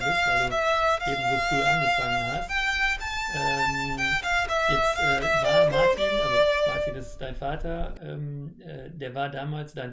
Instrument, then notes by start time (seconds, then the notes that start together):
violin
0.00 F5
0.50 E5
1.00 F5
2.48 G5
3.00 A5
3.97 G5
4.22 F5
4.49 E5
4.95 F5
5.21 E5
5.44 D5
5.71 C5
5.97 D5